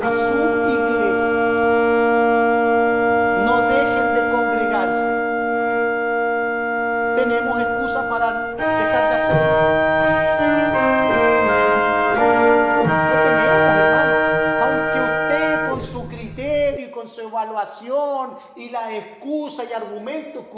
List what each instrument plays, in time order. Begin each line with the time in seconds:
0.00 double bass A#3, trombone D4, trumpet A#4, clarinet F5
8.57 double bass D#4, trombone D#4, clarinet G5
9.32 double bass D#3
10.02 double bass D#4
10.38 double bass D4
10.73 double bass C4, trumpet C5
11.12 double bass A#3
11.45 double bass G#3, clarinet F5
12.17 double bass A#3, trombone D4, trumpet A#4
12.85 double bass D#3, trombone D#4, clarinet G5